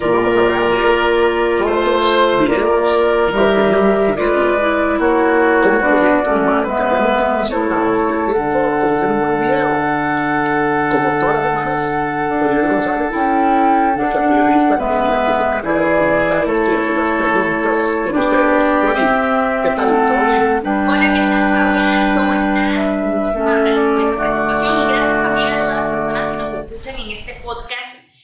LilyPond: <<
  \new Staff \with { instrumentName = "flute" } { \time 4/4 \tempo 4 = 72 d''2 c''4 d''4 | e''4 d''4 cis''4 d''4 | e''4 cis''4 fis''2~ | fis''2.~ fis''8. g''16~ |
g''8. fis''4 e''4 d''4 cis''16~ | cis''4.~ cis''16 d''4 e''4 fis''16~ | fis''8. g''2~ g''8 e''8.~ | e''8 d''2.~ d''8 | }
  \new Staff \with { instrumentName = "oboe" } { \time 4/4 ais'2 c''4 ais'4~ | ais'4 b'4 fis'2 | b'4 a'2.~ | a'1~ |
a'4.~ a'16 b'4 gis'4 a'16~ | a'4.~ a'16 g'2 a'16~ | a'8. b'2.~ b'16 | a'4 fis'2. | }
  \new Staff \with { instrumentName = "clarinet" } { \time 4/4 f'1 | g'4 f'8 e'4. d'8 cis'8 | b4 e'4 d'2~ | d'2.~ d'8. e'16~ |
e'8. d'4 b4 e'4~ e'16~ | e'4.~ e'16 d'4 c'4~ c'16~ | c'8. d'2.~ d'16 | cis'4 a2. | }
  \new Staff \with { instrumentName = "bassoon" } { \time 4/4 ais,4 ais4 a4 ais4 | g4 gis4 ais4 b8 a8 | gis4 a4 d2~ | d2~ d8. d'4 cis'16~ |
cis'8. d'4 gis4 e4 a16~ | a4.~ a16 b4 c'4 a16~ | a8. g2.~ g16 | a4 d2. | }
>>